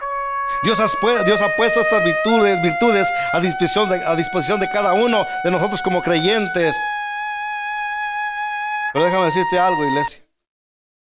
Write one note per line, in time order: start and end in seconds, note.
0.00 1.14 C#5
1.14 2.27 D#5
2.27 3.42 F5
3.44 6.61 F#5
6.61 8.92 G#5
8.95 10.08 A#5